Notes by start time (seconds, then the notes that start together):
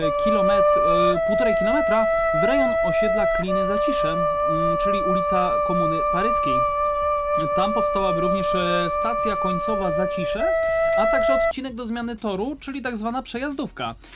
0.00 D5
1.13 E5
3.46 D5
10.37 E5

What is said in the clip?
kilometr, półtorej kilometra w rejon osiedla Kliny Zacisze, czyli ulica Komuny Paryskiej. Tam powstałaby również e, stacja końcowa Zacisze, a także odcinek do zmiany toru, czyli tak zwana przejazdówka.